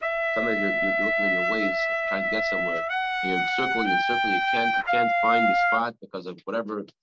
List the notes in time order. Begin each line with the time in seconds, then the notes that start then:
0.01 E5
2.89 F#5
3.85 G5
4.87 F5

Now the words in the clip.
sometimes you're, you're looking in your ways, trying to get somewhere, and you're circling and circling. You can't you can't find the spot because of whatever